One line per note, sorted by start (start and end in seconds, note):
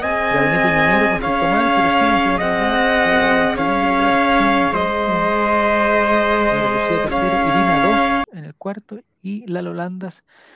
0.00 1.20 C4
0.00 8.24 G#4
0.00 1.18 D#5
0.00 1.20 G#5
1.21 2.40 C#4
1.21 2.37 C#5
1.21 2.39 F5
2.37 3.56 C4
2.37 3.55 D#5
2.37 3.57 F#5
3.56 4.71 C#4
3.56 4.72 C#5
3.56 4.74 F5
4.71 7.07 G#3
4.71 7.07 C5
4.71 7.10 D#5
7.09 8.24 C#4
7.09 8.24 C#5
7.09 8.24 F5